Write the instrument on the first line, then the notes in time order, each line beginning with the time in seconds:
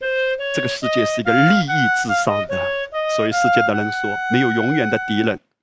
clarinet
0.01 C5
0.38 C#5
0.81 D#5
1.24 F5
1.66 F#5
2.07 F5
2.26 D#5
2.48 C#5
2.91 D#5
3.30 F5
3.71 F#5